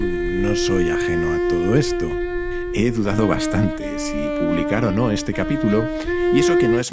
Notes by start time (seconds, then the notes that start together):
0.00 F4
3.03 D#4
3.79 D4
5.31 D#4
6.06 F4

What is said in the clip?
no soy ajeno a todo esto. He dudado bastante si publicar o no este capítulo, y eso que no es